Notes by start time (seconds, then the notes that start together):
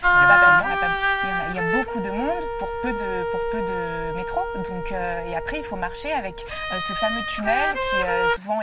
0.02 F4
0.62 G4
1.57 A4
1.86 A#4
6.49 D#5
7.44 G4
7.74 C5
8.06 A#4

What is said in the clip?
il Bah, bah, en a pas. Il y, a, beaucoup de monde pour peu de, pour peu de métro. Donc, euh, et après, il faut marcher avec euh, ce fameux tunnel qui euh, souvent